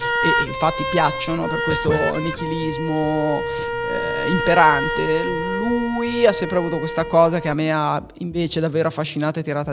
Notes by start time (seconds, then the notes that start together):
0.00 A#4
0.46 C5
1.41 A#4
1.89 A4
2.13 C5
2.37 A#4